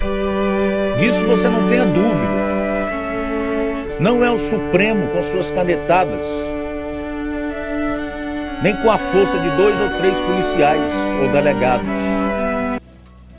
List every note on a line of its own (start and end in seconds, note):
0.00 0.98 G3
0.00 0.97 G4
0.00 0.95 B4
0.00 1.93 D5
0.97 1.90 F#3
0.97 2.90 D4
0.97 1.93 A4
1.90 2.87 G3
1.90 2.90 B4
1.90 3.87 E5
2.89 3.86 A3
2.89 3.87 C#4
2.89 8.95 A4
3.87 7.02 D3
3.87 8.95 D4
3.87 7.50 F#5
7.02 8.47 D4
7.50 7.98 E5
7.98 11.85 F#5
8.47 8.95 C#4
8.96 9.44 B3
8.96 9.91 C#4
8.96 9.89 C#5
9.45 9.92 A#3
9.89 10.41 B3
9.89 11.83 D4
9.89 10.86 F#4
10.42 10.90 A3
10.90 12.78 G3
10.90 11.36 B4
11.36 11.84 A#4
11.83 12.32 C#4
11.83 12.78 B4
11.83 12.78 E5
12.36 12.78 B3